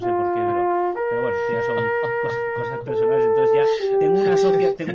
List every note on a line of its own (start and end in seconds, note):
0.00 0.95 F4
0.95 2.85 A#4
2.86 3.79 A4
3.79 4.74 G4